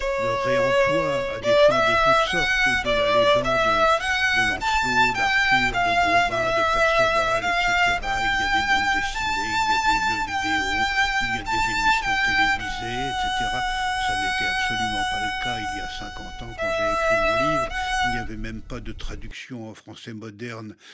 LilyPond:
\new Staff \with { instrumentName = "violin" } { \time 4/4 \tempo 4 = 105 cis''2~ cis''8 d''8 e''4 | fis''4 d''4 e''4 fis''4 | a''4 g''4 f''4 e''4~ | e''4 f''4 g''2 |
a''2 g''2 | a''4 g''4 fis''2~ | fis''1~ | fis''4 e''2 fis''4 | }